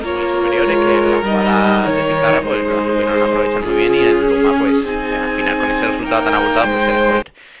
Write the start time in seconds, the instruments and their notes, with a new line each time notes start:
0.00 cello A#3, viola F4, violin A#4 C#5
0.66 cello G#3
1.23 cello G3, viola D#4, violin D#5
1.84 cello D#3, violin C#5
2.42 cello G#3, violin G#4 C5
3.64 cello C#4, viola F4, violin G#4
4.24 viola C#4
4.84 cello C4, viola D#4, violin G#5
6.02 cello A#3, violin A#4 G5
6.63 cello G#3, violin C5